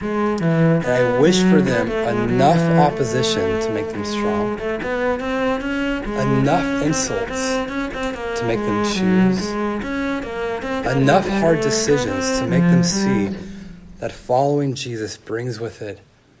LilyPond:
\new Staff \with { instrumentName = "cello" } { \time 4/4 \tempo 4 = 144 gis4 e4 b4 fis4 | b8 a8 gis8 fis8 e4 a4~ | a4. gis4. a8 b8~ | b8 c'4 cis'4 gis4 cis'8~ |
cis'8 c'8 ais8 c'4 cis'8 c'8 ais8~ | ais8 gis4 fis4 gis4 cis'8~ | cis'8 ais4 c'8 ais8 gis8 g8 a8~ | a8 b8 c'4 f4 g4 | }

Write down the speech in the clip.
and I wish for them enough opposition to make them strong, enough insults to make them choose, enough hard decisions to make them see that following Jesus brings with it